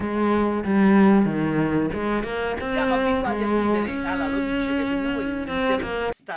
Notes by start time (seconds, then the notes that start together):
0.00 G#3
0.64 G3
1.25 D#3
1.93 G#3
2.23 A#3
2.60 C4
3.25 G#3
3.87 C#4
5.47 C4
5.82 A#3